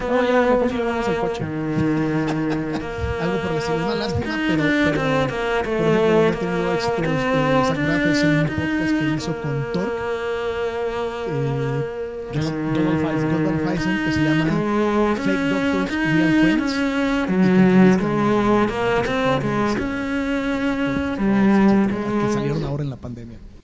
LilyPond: \new Staff \with { instrumentName = "cello" } { \time 4/4 \tempo 4 = 85 b4 ais4 dis2 | ais2 dis'8 d'8 c'8 ais8 | a4 ais4 c'4 d'4 | dis'4 ais2.~ |
ais4. dis2 dis'8~ | dis'8 gis4 cis'4 dis'4 cis'8~ | cis'8 fis4 gis4 ais8 c'8 gis8 | cis'2 g4 gis4 | }